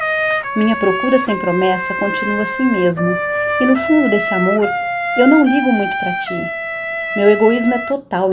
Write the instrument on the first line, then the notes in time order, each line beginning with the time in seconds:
trumpet
0.00 D#5
0.42 C#5
1.28 C5
2.96 D5
3.75 E5
4.61 F5
5.45 G5
6.26 E5